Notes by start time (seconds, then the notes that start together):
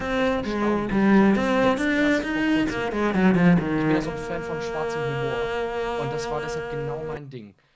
0.00 C4
0.44 G#3
0.91 G3
1.35 C4
1.77 D4
2.22 D#4
2.69 A#3
2.92 G#3
3.14 F#3
3.34 F3
3.59 D#3
4.03 A#3